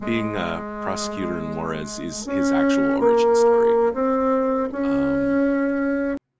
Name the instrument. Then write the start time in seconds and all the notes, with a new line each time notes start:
bassoon
0.00 G#3
2.25 C#4
2.99 A#3
3.93 C4
4.71 C#4